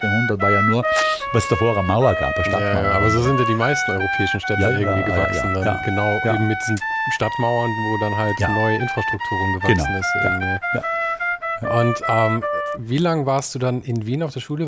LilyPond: \new Staff \with { instrumentName = "trumpet" } { \time 4/4 \tempo 4 = 150 fis''4 e''4 dis''4 cis''4~ | cis''4 dis''2 e''4 | cis''4 fis''4 g''4 fis''4 | e''2 fis''2~ |
fis''4 a''4 ais''2~ | ais''4 a''4 g''8 a''8 ais''4 | a''8 g''8 f''4 g''8 f''8 e''4 | f''8 e''8 d''4 e''4 d''4 | }